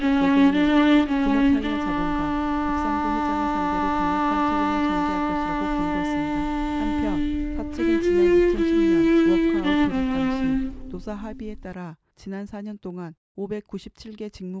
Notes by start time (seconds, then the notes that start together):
0.00 C#4
0.53 D4
1.07 C#4
1.63 D4
7.78 E4
8.02 F4
8.57 E4
9.63 D4
9.90 C4